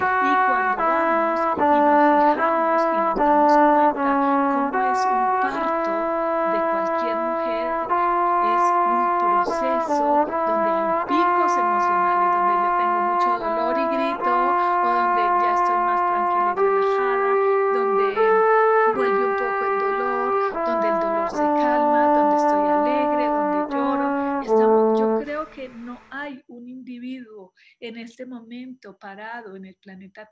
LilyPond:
\new Staff \with { instrumentName = "trombone" } { \time 4/4 \tempo 4 = 76 fis'4 e'4 d'4 e'4 | d'4 cis'4 fis'4 e'4~ | e'2 f'2 | e'8 d'8 e'4 f'2~ |
f'4 e'4 f'2~ | f'4 g'2 a'4 | g'2 e'4 d'4~ | d'2 cis'4 a4 | }